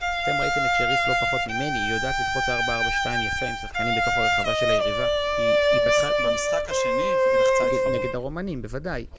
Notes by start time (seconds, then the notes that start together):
0.00 F5
1.48 G5
3.74 F5
4.44 D#5
4.80 D5
6.68 C5